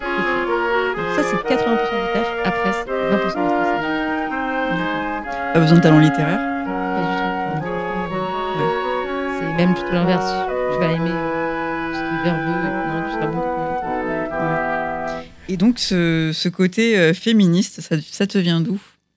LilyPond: <<
  \new Staff \with { instrumentName = "flute" } { \time 4/4 \tempo 4 = 126 cis''2 gis''4 fis''4 | f''2 dis''4 f''4 | g''2 gis''4 f''4~ | f''2 fis''2 |
gis''4 ais''2 gis''4~ | gis''4 fis''4 dis''4 gis''4~ | gis''4 g''2. | fis''4. e''2~ e''8 | }
  \new Staff \with { instrumentName = "oboe" } { \time 4/4 gis'4 ais'4 c''8 d''8 dis''4~ | dis''4 d''4 c''4 ais'4~ | ais'4 c''2 gis'4~ | gis'2 ais'2 |
cis''1~ | cis''8 b'8 ais'4 b'2~ | b'1~ | b'4 a'4 g'2 | }
  \new Staff \with { instrumentName = "clarinet" } { \time 4/4 f'4. fis'8 gis'4 ais'4~ | ais'2 g'4 f'4 | dis'2. cis'4~ | cis'1 |
gis'4 fis'2. | f'4 fis'2 e'4~ | e'1~ | e'4 dis'4 b2 | }
  \new Staff \with { instrumentName = "bassoon" } { \time 4/4 cis'8 c'8 ais4 f4 dis4 | ais2 c'4 d'4 | dis'4 c'4 gis4 cis'4~ | cis'4 cis4 fis2 |
f4 fis8 gis8 ais8 b8 cis'4 | cis4 fis4 b4 e4~ | e2~ e8 fis8 gis8 a8 | b4 b,4 e2 | }
>>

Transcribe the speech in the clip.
écrire. Donc ça, c'est 80% du taf. Après, les 20% restants, c'est juste écrire. D'accord. Pas besoin de talent littéraire? Pas du tout. Enfin, Non. franchement, euh, Ouais. c'est même plutôt l'inverse. Ouais. Tu vas aimer euh, tout ce qui est verbeux et moins tu seras bon copywriter finalement. Et donc, ce, ce côté euh, féministe, ça, ça te vient d'où?